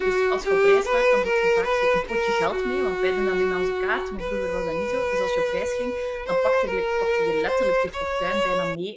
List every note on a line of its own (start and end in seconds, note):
0.00 0.41 F#4
0.45 0.85 G4
0.85 1.24 B4
1.24 1.63 A#4
1.63 2.04 B4
2.08 2.49 A#4
2.50 4.17 F#4
4.19 6.26 B4
6.26 6.66 C5
6.66 7.46 A#4
7.46 7.88 C5
7.93 8.75 C#5